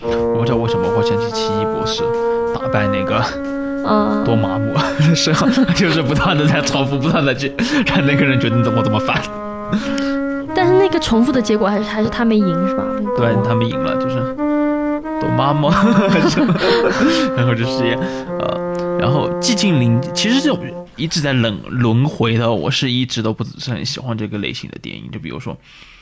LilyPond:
\new Staff \with { instrumentName = "bassoon" } { \time 4/4 \tempo 4 = 92 ais,4 ais4 a4 ais4 | c'4 cis'2.~ | cis'4 cis2. | cis'4 c'4 gis4 cis'4 |
dis'4 gis2 c'4 | b4 c'4 d'4 dis'4 | g4 gis8 ais8 c'4 c4 | f1 | }